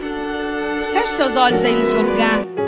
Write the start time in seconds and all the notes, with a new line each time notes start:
0.00 D4 A4 F#5
1.62 G#3 B3 B4 E5
2.06 D5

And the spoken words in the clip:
Feche seus olhos aí no seu lugar.